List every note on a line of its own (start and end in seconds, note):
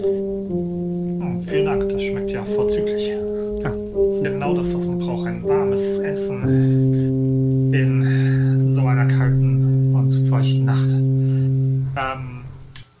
0.00 0.48 G3
0.48 1.47 F3
1.49 2.45 G3
2.45 3.92 G#3
3.93 4.43 G3
4.44 5.42 F3
5.43 6.41 G3
6.42 11.83 C3